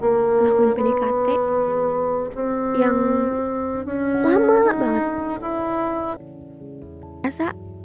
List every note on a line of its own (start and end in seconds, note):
0.00 0.76 A#3
0.76 2.30 B3
2.35 3.85 C4
3.85 4.62 C#4
4.63 5.40 D#4
5.41 6.17 E4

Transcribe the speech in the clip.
lakuin PDKT yang lama banget. Rasa